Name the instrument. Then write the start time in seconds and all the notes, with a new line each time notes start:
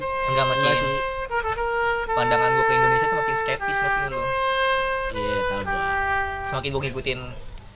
oboe
0.00 C5
1.29 A#4
1.42 A4
1.56 A#4
2.07 A4
3.59 G4
4.11 C5
5.14 B4
5.64 G4